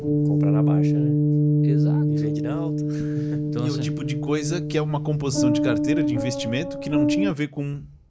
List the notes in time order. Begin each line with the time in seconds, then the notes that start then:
0.00 D3
5.34 D4
6.14 C#4
6.91 D4